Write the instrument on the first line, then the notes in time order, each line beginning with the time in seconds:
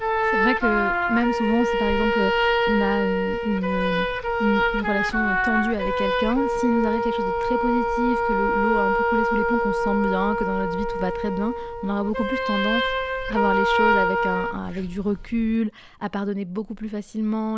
oboe
0.00 A4
0.60 F4
1.21 A#4
3.61 B4
4.23 A#4
4.82 G#4
5.12 F#4
5.78 B4
6.36 A#4
12.13 C5
13.34 A#4